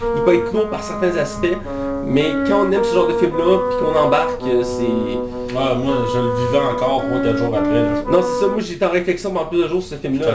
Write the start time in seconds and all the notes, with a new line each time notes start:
0.00 A#3
0.54 G#3
1.63 C#3
2.17 C#4
2.74 A#3
3.30 B3
4.38 B2
5.85 B3
6.95 C#4
7.54 D4
8.04 B3